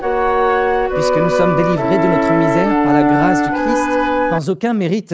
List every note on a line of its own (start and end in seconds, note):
0.00 0.89 A#3
0.00 1.76 F#4
0.00 0.89 C#5
0.00 0.88 F#5
0.89 1.76 B3
0.89 1.76 B4
0.89 1.76 D5
1.76 2.62 C#4
1.76 2.65 E4
1.76 3.51 A4
1.76 2.65 E5
2.62 3.51 D4
2.62 4.38 D4
2.62 3.54 F#5
3.51 4.38 B3
3.51 4.38 B4
3.51 4.38 G#5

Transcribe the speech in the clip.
Puisque nous sommes délivrés de notre misère par la grâce du Christ, sans aucun mérite